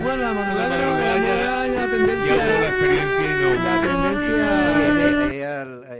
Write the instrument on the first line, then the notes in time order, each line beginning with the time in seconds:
cello
0.00 G4
1.79 F#4
2.08 G4
2.39 A4
2.66 F#4
2.98 G4
3.24 F#4
3.55 E4
3.86 C#4
4.13 D4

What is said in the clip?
Bueno, la madrugada, creo que la madrugada la tendencia. Ya hubo la experiencia y no. La tendencia- de- eh, eh,